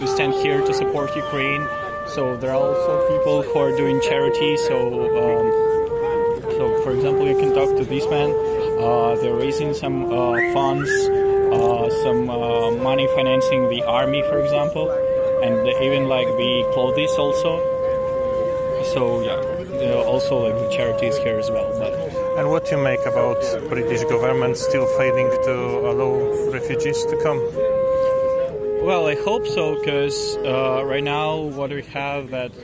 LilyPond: \new Staff \with { instrumentName = "horn" } { \time 4/4 \tempo 4 = 61 g'4 d''4. c''4 ais'8~ | ais'4 a'4 ais'8 a'8 g'4 | a'2 f'4 g'4 | a'8 ais'8 c''4 d''4 c''4~ |
c''1 | cis''2~ cis''8 c''8 cis''4 | ais'4 c''4 gis'4 ais'4 | c''4 gis'2. | }